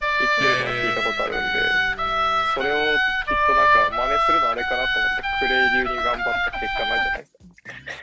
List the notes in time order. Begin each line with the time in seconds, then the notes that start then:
0.01 D5
0.65 E5
1.31 F#5
1.97 E5
2.59 F#5
3.26 D5
3.91 E5
4.57 F#5
5.23 G5
5.84 E5
6.17 F5
6.52 G5